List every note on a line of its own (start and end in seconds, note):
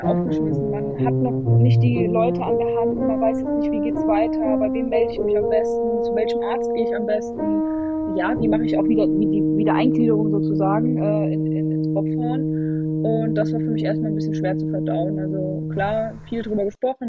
0.02 0.26 F3
0.26 0.49 D#3
0.49 0.98 C#3
0.98 1.45 C3
1.45 1.94 A#2
1.94 2.43 F3
2.46 2.96 A#3
2.99 3.44 C4
3.44 3.93 D4
3.95 4.43 D#4
4.43 4.91 C4
4.91 5.15 A#3
5.19 5.40 G#3
5.40 7.37 A#3
7.38 8.36 D#4
8.36 15.74 D#3